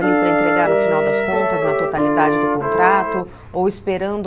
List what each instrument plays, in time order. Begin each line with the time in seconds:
0.00 tuba D4, trombone A4, horn D5, trumpet F5
0.64 tuba G3, trombone A#4, trumpet E5
1.27 tuba A3, trombone A4, horn C#5
1.62 trombone G4
1.93 tuba D4, trombone F4, horn A4, trumpet D5
2.59 tuba A3, trombone E4, trumpet C5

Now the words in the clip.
ali para entregar no final das contas, na totalidade do contrato, ou esperando